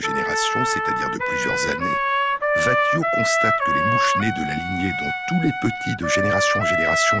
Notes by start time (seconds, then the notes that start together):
0.02 A4
1.19 B4
1.79 C#5
2.40 D5
3.01 E5
3.59 C#5
4.19 F#5
6.02 D5
6.60 E5